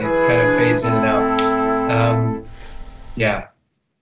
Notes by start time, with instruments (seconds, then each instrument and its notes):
0.00 bassoon E3, clarinet E4, oboe G#4, flute B4
0.40 clarinet D4
0.80 bassoon A2, clarinet C4, oboe E4, flute A4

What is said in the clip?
It kind of fades in and out. Um, yeah,